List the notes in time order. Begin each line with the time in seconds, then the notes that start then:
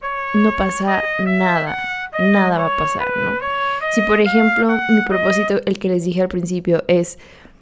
0.01 C#5
0.86 D#5
1.26 E5
1.66 F#5
2.12 D#5
2.56 C#5
2.99 B4
3.40 C#5
3.80 D#5
4.24 F5
4.68 F#5
5.10 D#5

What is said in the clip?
no pasa nada, nada va a pasar, ¿no? Si por ejemplo mi propósito, el que les dije al principio, es